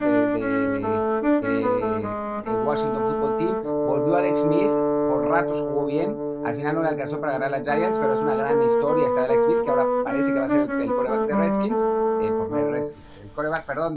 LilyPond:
\new Staff \with { instrumentName = "bassoon" } { \time 4/4 \tempo 4 = 149 d'4 cis'4 a4 d'8 cis'8 | b8 a8 gis4 a2~ | a4 d2.~ | d1~ |
d2. a4~ | a4 ais4 b4 ais4 | b4 cis'4 d'8 cis'8 b8 a8 | g4 a2 d4 | }